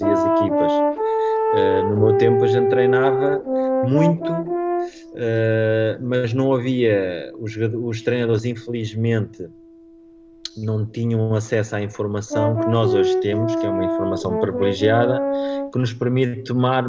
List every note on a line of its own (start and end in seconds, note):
0.01 0.48 E4
0.48 0.96 D4
0.96 1.94 A4
1.96 3.43 G4
3.44 3.91 C4
3.91 4.16 D4
4.20 4.45 E4
4.45 4.90 F4
4.90 12.28 E4
12.30 12.54 D4
12.54 12.79 E4
12.81 13.27 F#4
13.27 14.25 E4
14.26 14.50 A3
14.51 14.76 B3
14.76 15.74 C#4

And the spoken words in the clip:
e as equipas. Uh, no meu tempo a gente treinava muito, uh, mas não havia, os, os treinadores infelizmente não tinham acesso à informação que nós hoje temos, que é uma informação privilegiada, que nos permite tomar